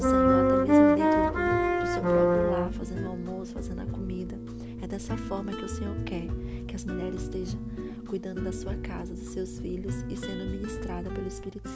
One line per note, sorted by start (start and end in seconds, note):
0.00 0.66 C4
0.66 0.98 D4
0.98 1.31 D#4
1.33 2.01 F4
2.01 2.67 F3
2.67 11.44 A#3